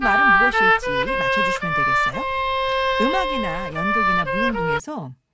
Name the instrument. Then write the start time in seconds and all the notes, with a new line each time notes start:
oboe
0.00 G4
0.52 A4
0.82 B4
1.06 C5
1.60 D5
2.12 C5
3.74 D5
4.25 C5
4.53 A#4